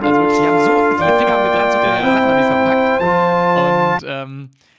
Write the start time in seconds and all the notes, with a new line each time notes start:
0.00 D4 F4 A4 F5
0.98 D5 G5
1.04 A#3
2.01 C4 E4 C5
2.99 F3 F4 A5